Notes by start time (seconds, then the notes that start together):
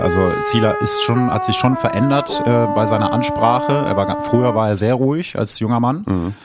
0.00 G#4
1.14 F#4
1.71 E4
2.31 D4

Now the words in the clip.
Also Zieler ist schon, hat sich schon verändert äh, bei seiner Ansprache. Er war, früher war er sehr ruhig als junger Mann, mhm.